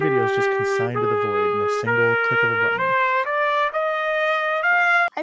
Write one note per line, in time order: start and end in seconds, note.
0.00 0.92 G4
0.94 1.85 G#4
1.85 2.78 A#4
2.78 3.24 C5
3.25 3.71 D5
3.73 4.62 D#5
4.62 5.08 F5